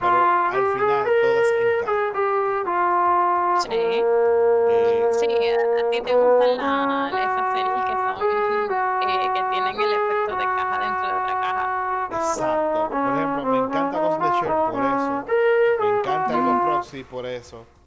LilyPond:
\new Staff \with { instrumentName = "trombone" } { \time 4/4 \tempo 4 = 114 f'4 g'8 gis'8 ais'4. gis'8 | g'4 f'2 ais4~ | ais2.~ ais8 b8~ | b8 cis'4 fis'2 gis'8~ |
gis'8 fis'2 gis'4 fis'8~ | fis'2. e'8 dis'8~ | dis'8 cis'4 c'8 cis'8 dis'8 f'8 dis'8 | cis'4 ais'4 gis'8 fis'8 f'4 | }